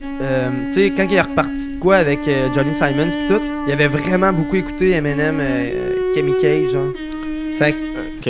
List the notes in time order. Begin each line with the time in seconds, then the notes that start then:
0.01 C#4
1.89 D4
5.06 C#4
5.68 F#4
6.94 D#4